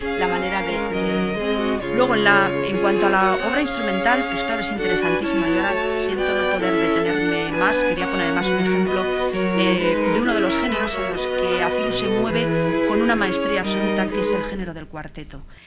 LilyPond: <<
  \new Staff \with { instrumentName = "violin" } { \time 4/4 \tempo 4 = 132 f''2 dis''2 | cis''2. fis''4 | f''2~ f''8 fis''8 gis''8 a''8~ | a''4. g''4 e''4 fis''8~ |
fis''8 gis''4 fis''2 dis''8~ | dis''8 cis''4 b'4 e''4.~ | e''8 dis''2~ dis''8 b'4~ | b'4 cis''4 dis''4 b'4 | }
  \new Staff \with { instrumentName = "violin" } { \time 4/4 gis'4 ais'2 gis'8 fis'8 | f'2 gis'4 cis''4~ | cis''2~ cis''8 a'8 b'8 cis''8~ | cis''4. d''4 a'4.~ |
a'8 b'4 cis''4 b'8 ais'8 b'8~ | b'8 ais'4 b'8 ais'8 gis'8 ais'8 b'8 | cis''8 b'2 a'8 gis'4~ | gis'2 ais'4 gis'4 | }
  \new Staff \with { instrumentName = "viola" } { \time 4/4 cis'2. c'4 | gis2 f'4 fis'8 gis'8~ | gis'2~ gis'8 fis'4 e'8~ | e'8 fis'2 e'4 d'8~ |
d'4. cis'4 fis'4.~ | fis'4 e'8 dis'4 e'4 gis'8 | fis'2. e'4~ | e'2 dis'2 | }
  \new Staff \with { instrumentName = "cello" } { \time 4/4 cis'8 c'8 ais8 gis8 fis4 gis4 | cis2 cis'8 c'8 ais8 c'8 | cis'2~ cis'8 d'4 cis'8 | b8 a4 b4 cis'4 d'8~ |
d'8 b4 ais4 fis4 b8~ | b8 fis4 gis4 cis'4 gis8 | ais8 b4. b,4 e4 | e'8 dis'8 cis'4 g4 gis4 | }
>>